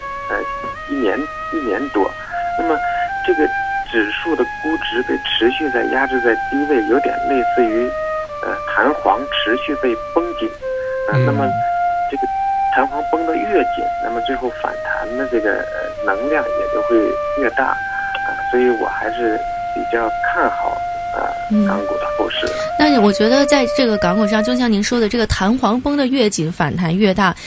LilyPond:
\new Staff \with { instrumentName = "flute" } { \time 4/4 \tempo 4 = 78 cis''4 dis''2 f''4 | g''4 gis''2 g''4~ | g''4 f''4 dis''8. d''4~ d''16~ | d''4.~ d''16 c''4 f''4 g''16~ |
g''8. f''2 dis''4~ dis''16~ | dis''8. d''2 g''4~ g''16~ | g''8. f''2.~ f''16 | d''4 dis''8 f''8 d''4 dis''4 | }